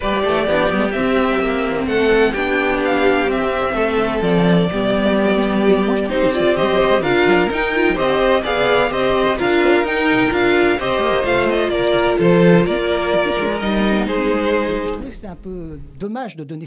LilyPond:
<<
  \new Staff \with { instrumentName = "violin" } { \time 4/4 \tempo 4 = 128 d''2 e''2 | fis''4 g''4 f''4 e''4~ | e''4 d''2.~ | d''4 c''8 d''8 dis''4 f''4 |
g''4 dis''4 f''4 dis''4 | f''4 g''4 f''4 dis''4 | f''8 dis''8 d''4 c''4 d''4~ | d''4 dis''4 c''2 | }
  \new Staff \with { instrumentName = "violin" } { \time 4/4 b'8 a'8 g'2. | a'4 g'2. | a'2 g'2~ | g'2 c''4 ais'4~ |
ais'4 c''4 d''4 c''4 | ais'2. c''4~ | c''4 ais'4 a'4 ais'4~ | ais'2 gis'2 | }
  \new Staff \with { instrumentName = "viola" } { \time 4/4 g'4 d'8 b8 c'2~ | c'4 d'2 c'4~ | c'2 b2~ | b4 dis'8 f'8 g'4 f'4 |
dis'8 f'8 g'4 gis'4 g'4 | f'4 dis'4 f'4 g'4 | f'1~ | f'4 dis'2. | }
  \new Staff \with { instrumentName = "cello" } { \time 4/4 g8 a8 b8 g8 c'4 ais4 | a4 b2 c'4 | a4 f4 g2~ | g4 c'2 d'4 |
dis'4 c'4 b4 c'4 | d'4 dis'4 d'4 c'8 ais8 | a4 ais4 f4 ais4~ | ais8 gis8 g4 gis2 | }
>>